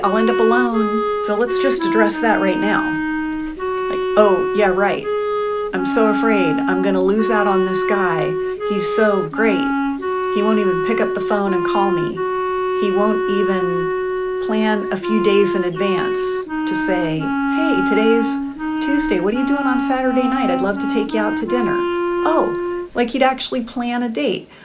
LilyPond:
\new Staff \with { instrumentName = "clarinet" } { \time 4/4 \tempo 4 = 84 fis'4 gis'4 fis'8 e'8 dis'4~ | dis'4 fis'2 gis'4 | cis'2 fis'2 | gis'4 cis'4 fis'2 |
f'4 fis'2.~ | fis'4 f'4 fis'4 dis'4 | cis'2 dis'4 cis'4 | c'4 cis'8 dis'8 f'2 | }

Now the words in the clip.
I'll end up alone. So let's just address that right now. Like, oh, yeah, right. I'm so afraid I'm going to lose out on this guy. He's so great. He won't even pick up the phone and call me. He won't even plan a few days in advance to say, hey, today's Tuesday. What are you doing on Saturday night? I'd love to take you out to dinner. Oh, like he'd actually plan a date.